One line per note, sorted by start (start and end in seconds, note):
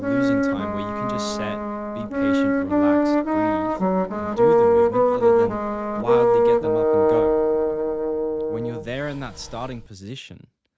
0.00 0.56 C#4
0.57 2.09 G#3
2.09 2.65 C#4
2.68 3.24 D4
3.24 3.79 D#4
3.79 4.07 F#3
4.09 4.35 G#3
4.35 4.90 A#3
4.90 5.18 B3
5.19 5.47 A#3
5.47 6.04 G#3
6.05 6.60 A#3
6.60 8.85 D#3